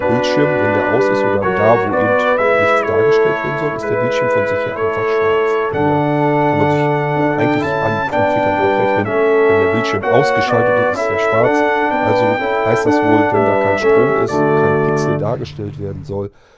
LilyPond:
<<
  \new Staff \with { instrumentName = "trumpet" } { \time 4/4 \tempo 4 = 126 b'2. cis''4 | d''4 e''4 cis''2 | b'2 cis''2 | fis''2.~ fis''8 g''8 |
a''4 g''2 e''4~ | e''4 fis''4 d''4 e''4 | fis''4 g''2 fis''4 | e''2 d''2 | }
  \new Staff \with { instrumentName = "horn" } { \time 4/4 fis'2 b'4 ais'4 | b'2 a'2 | b'2 a'2~ | a'1~ |
a'4 d''4 b'4 a'4~ | a'4 cis''4 b'4 a'4~ | a'4 b'4 a'2 | b'4 a'8 g'8 fis'2 | }
  \new Staff \with { instrumentName = "trombone" } { \time 4/4 d'2. fis'4~ | fis'4 e'2.~ | e'1 | d'1 |
e'4 d'2 cis'4~ | cis'4 fis'2 e'4 | d'2 e'4 d'4~ | d'4 cis'4 a2 | }
  \new Staff \with { instrumentName = "tuba" } { \time 4/4 b2 g4 fis4 | b4 gis4 a2 | gis2 a2 | d2. d'4 |
cis'4 b4 g4 a4~ | a4 ais4 b4 cis'4 | d'4 b4 cis'4 d'4 | g4 a4 d2 | }
>>